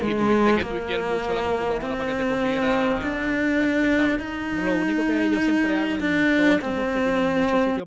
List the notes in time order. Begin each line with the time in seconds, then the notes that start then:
0.00 G#3
0.61 A#3
1.81 C4
3.01 D4
4.19 D#4
6.00 D4
6.61 C4